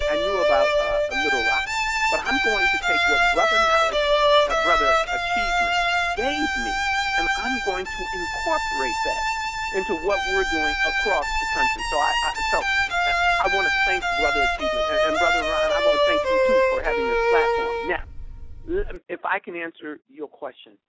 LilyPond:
\new Staff \with { instrumentName = "violin" } { \time 4/4 \tempo 4 = 107 d''2 g''4 a''4 | g''4 f''4 e''4 d''4 | e''4 f''2 g''4~ | g''2 a''2~ |
a''2 g''2 | a''4 ais''4 a''8 g''8 f''4 | g''4 f''4 dis''4 f''8 dis''8 | d''4 c''4 ais'2 | }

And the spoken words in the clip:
I knew about uh, Little Rock, but I'm going to take what Brother Knowledge, uh, Brother Achievement gave me, and I'm going to incorporate that into what we're doing across the country. So I, I so uh, I want to thank Brother Achievement and, and Brother Ron. I want to thank you too for having this platform. Now, if I can answer your question,